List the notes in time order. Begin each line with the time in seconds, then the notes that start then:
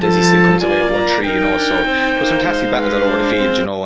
0.00 F3 F4 A4 A5
0.60 A#3 D5 G#5
0.93 A#5
1.22 D#4 A#4 G5
1.55 D4
1.84 C4 C5
2.15 A#3
2.44 G#3 F5
2.77 B4
3.04 D4 C5
3.37 C4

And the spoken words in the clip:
Dessie still comes away at 1 3, you know. So it was fantastic battles all over the field, you know.